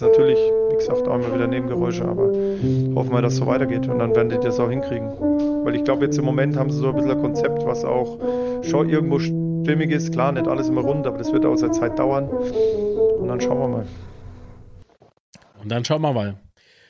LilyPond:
\new Staff \with { instrumentName = "tuba" } { \time 4/4 \tempo 4 = 139 a2 b4 c'4 | f4 g4 c2 | c'4 b8 a8 b4 cis'4 | d'2 d2 |
d'4 ais2 b4 | e1 | e'8 dis'8 cis'4 dis'4 e'8 dis'8 | cis'8 b8 a8 gis8 a8 fis8 b4 | }